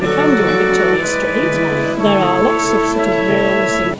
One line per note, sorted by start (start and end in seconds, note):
0.00 1.00 F#3
0.00 0.97 F#4
0.00 0.99 A4
0.00 1.97 D5
0.97 1.97 G#3
0.97 3.92 E4
0.97 1.97 B4
1.97 3.94 A3
1.97 2.95 A4
1.97 2.96 C#5
2.95 3.94 C#5
2.95 3.94 E5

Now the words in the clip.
we can do on Victoria Street. There are lots of sort of walls and